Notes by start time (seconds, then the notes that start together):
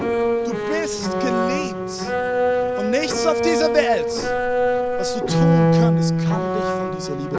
0.00 A#3
0.51 G#3
1.03 F#3
2.05 B3
3.12 A#3
4.22 B3
5.28 E3
6.30 F#3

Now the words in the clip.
Du bist geliebt. Und nichts auf dieser Welt, was du tun könntest, kann dich von dieser Liebe